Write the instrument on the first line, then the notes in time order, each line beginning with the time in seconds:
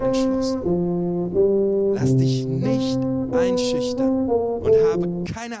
tuba
0.00 C4
0.64 F3
1.34 G3
2.00 C3
2.62 C4
3.31 B3
3.97 C4
4.27 A#3
4.64 A3
4.93 F3